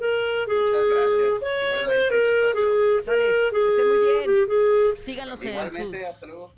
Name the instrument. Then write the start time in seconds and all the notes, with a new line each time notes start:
clarinet
0.00 A#4
0.47 G#4
1.41 C#5
1.87 C5
2.10 A#4
2.53 G#4
3.06 A#4
3.52 G#4
4.24 G4
4.47 G#4